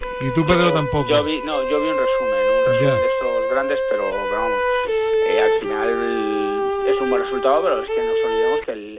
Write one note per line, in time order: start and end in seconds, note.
0.01 1.50 B4
1.50 4.11 C5
4.11 4.86 B4
4.86 5.61 A4
5.62 7.87 G4
7.87 8.62 A4